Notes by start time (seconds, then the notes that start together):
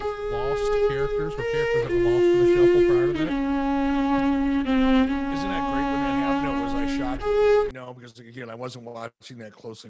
0.00 G#4
1.38 A#4
1.88 F4
3.15 D#4
3.28 C#4
4.65 C4
5.08 C#4
7.20 G#4